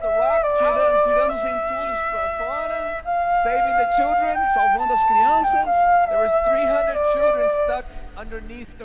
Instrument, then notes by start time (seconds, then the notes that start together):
flute
0.00 E5
0.42 D5
1.28 E5
3.04 F5
4.34 G5
4.78 A5
5.43 G5
5.65 F5
6.06 E5
6.93 D5